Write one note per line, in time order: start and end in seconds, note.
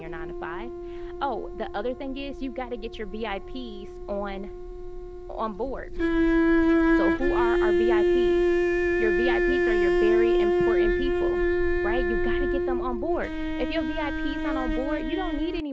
0.00 5.99 F4
5.99 7.19 E4
7.19 13.19 F4
13.22 15.60 D#4